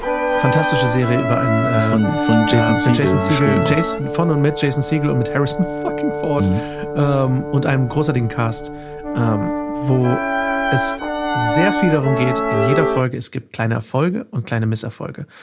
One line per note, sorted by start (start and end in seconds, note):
0.00 1.00 B3
0.00 1.01 D4
0.00 0.99 B4
0.00 1.01 G5
0.99 2.01 C#4
0.99 2.01 E4
0.99 12.49 A4
0.99 1.97 E5
1.97 3.01 D4
1.97 2.97 F#5
3.00 4.00 A3
3.00 4.01 C#4
3.00 4.00 E5
4.00 9.00 D3
4.00 9.99 D4
4.00 10.00 F#5
9.02 10.01 D4
9.99 11.00 C#4
9.99 10.99 E4
9.99 10.98 G5
10.98 11.99 D4
10.98 12.04 D4
10.98 11.98 F#5
11.99 12.99 A3
11.99 13.01 C#4
11.99 13.01 E5
12.51 13.01 G4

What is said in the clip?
Fantastische Serie über einen äh, von, von Jason äh, Segel, Jason Segel Jason, von und mit Jason Siegel und mit Harrison fucking Ford mhm. ähm, und einem großartigen Cast, ähm, wo es sehr viel darum geht, in jeder Folge, es gibt kleine Erfolge und kleine Misserfolge.